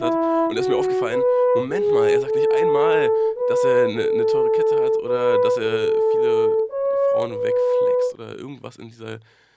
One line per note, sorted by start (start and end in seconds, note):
0.00 0.53 E4
0.53 1.09 F#4
1.09 1.65 B4
1.69 2.24 G#4
2.24 3.35 A4
3.35 3.92 B4
3.94 5.04 A4
5.04 5.60 B4
5.61 6.69 A4
6.69 7.25 C#5
7.29 8.13 B4